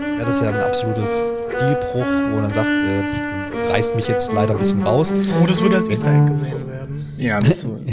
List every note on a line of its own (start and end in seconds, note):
0.00 0.22 D4
0.22 0.47 C#4
0.50 1.00 B3
1.00 1.50 A#3
1.52 1.99 B3
1.99 2.50 C#4
2.50 3.51 D4
3.53 4.03 A#3
4.03 4.27 B3
4.27 4.52 A3
4.57 4.80 G3
4.80 5.05 F#3
5.06 5.30 G3
5.30 5.55 E3
5.56 6.02 A3
6.02 6.52 D3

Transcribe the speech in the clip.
wäre das ja ein absolutes Stilbruch, wo man dann sagt, äh, hm, reißt mich jetzt leider ein bisschen raus. Oder es würde als wenn, Easter Egg gesehen werden. Ja, das,